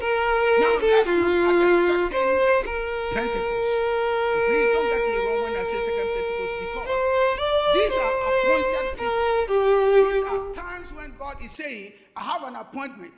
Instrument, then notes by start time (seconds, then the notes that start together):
violin
0.00 A#4
0.80 A4
1.05 F4
2.11 C5
2.65 A#4
6.85 C5
7.38 D5
7.89 C5
8.98 A#4
9.47 G4